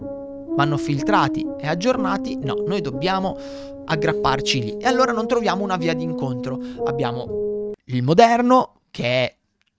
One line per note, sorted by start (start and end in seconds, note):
0.00 0.47 C#4
0.47 0.95 E4
0.98 1.43 D#4
1.43 1.92 C#4
1.94 2.42 C4
2.42 2.90 G#3
2.92 3.88 C#4
3.90 4.83 G#3
4.83 5.78 A#3
5.78 6.74 B3
6.77 7.26 A#3
7.26 7.74 G#3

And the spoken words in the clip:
vanno filtrati e aggiornati, no, noi dobbiamo aggrapparci lì. E allora non troviamo una via d'incontro. Abbiamo il moderno, che è